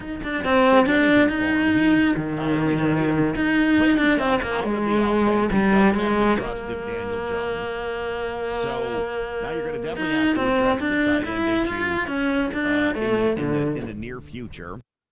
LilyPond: \new Staff \with { instrumentName = "cello" } { \time 4/4 \tempo 4 = 139 dis'8 d'8 c'4 d'4 dis'4~ | dis'4 dis2~ dis8. dis'16~ | dis'4~ dis'16 d'8 c'8 ais8 gis4~ gis16~ | gis8. g4 gis4 ais4~ ais16~ |
ais1~ | ais2. dis'4 | c'4 d'4 e'4 f'4 | cis'4 d'4 a4 d4 | }